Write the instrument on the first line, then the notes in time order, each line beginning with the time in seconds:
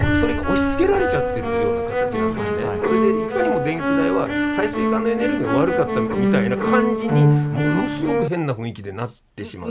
double bass
0.02 D4
0.43 C#4
0.97 B3
1.43 A#3
1.90 B3
2.12 A3
2.36 G#3
2.86 A3
3.30 B3
3.78 C#4
4.28 D4
4.73 A3
5.19 D4
5.45 C#4
5.66 B3
5.87 A3
6.13 G3
6.62 A3
7.09 D3
7.56 D4
8.05 A#3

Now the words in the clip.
そのそれが押し付けられちゃってるような形なんですね、はいはい。それでいかにも電気代は再生可能エネルギーが悪かったみたいな感じにものすごく変な雰囲気でなってしまって。